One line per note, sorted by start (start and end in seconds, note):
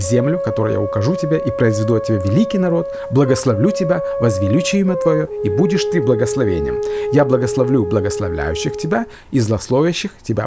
0.00 3.22 C#5
3.22 3.45 C5
3.45 4.84 C#5
4.85 5.27 C5
5.27 9.19 G#4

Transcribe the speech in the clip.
землю, которую я укажу тебе, и произведу от тебя великий народ, благословлю тебя, возвеличу имя твое, и будешь ты благословением. Я благословлю благословляющих тебя, и злословящих тебя